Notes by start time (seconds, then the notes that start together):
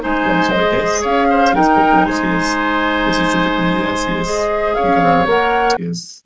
0.00 G#3 D#4 C5 G#5
0.50 G#4 D#5
1.01 C#4 C#5 F5
1.29 C5
1.52 D#4 A#4 G5
2.05 G#3 C5 G#5
4.24 G#4 D#5
4.74 C#4 C#5 F5
5.02 C4
5.26 A#3 A#4 F#5